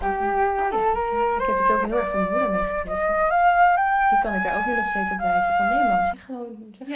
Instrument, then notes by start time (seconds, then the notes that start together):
flute
0.01 G4
0.71 A4
0.94 A#4
1.39 C5
1.91 D5
2.86 D#5
3.30 F5
3.77 G5
4.25 G#5
5.18 F5